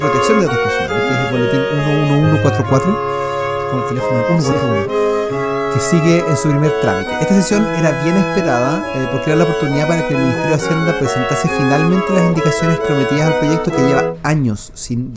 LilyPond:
<<
  \new Staff \with { instrumentName = "violin" } { \time 4/4 \tempo 4 = 136 cis''4 fis''4 f''4 dis''4~ | dis''2 cis''2~ | cis''4 c''4 cis''4 dis''4 | e''2. fis''4~ |
fis''4 gis''2.~ | gis''4 fis''2 gis''4 | fis''4 e''4 gis''4 cis''4 | e''4 fis''2 e''4 | }
  \new Staff \with { instrumentName = "clarinet" } { \time 4/4 gis'4 ais'8 c''8 cis''2~ | cis''4 c''4 gis'2~ | gis'2~ gis'8 g'8 gis'4~ | gis'2. cis''4 |
b'1 | cis''2 b'2 | ais'8 c''8 cis''4 gis'2 | cis''8 b'8 cis''4 b'8 a'8 gis'4 | }
  \new Staff \with { instrumentName = "trombone" } { \time 4/4 f'4 fis'4 gis'4 ais'4 | gis'4. fis'8 f'2~ | f'4 dis'4 cis'4 c'4 | cis'2 e'2 |
dis'4 e'2.~ | e'2 dis'4 e'8 dis'8 | cis'4 fis'2 e'8 dis'8 | e'2 dis'4 b4 | }
  \new Staff \with { instrumentName = "tuba" } { \time 4/4 cis'8 c'8 ais4 gis4 fis4 | gis4 gis,4 cis2~ | cis4 gis4 ais4 gis4 | cis2 cis'4 a4 |
b4 e2 e'8 dis'8 | cis'8 b8 a4 b4 e4 | fis8 gis8 ais4 c'4 cis'8 b8 | a8 gis8 a4 b4 e4 | }
>>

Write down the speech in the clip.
Protección de Datos Personales, que es el ah. boletín 11144, como el teléfono 141, que sigue en su primer trámite. Esta sesión era bien esperada eh, porque era la oportunidad para que el Ministerio de Hacienda presentase finalmente las indicaciones prometidas al proyecto que lleva años sin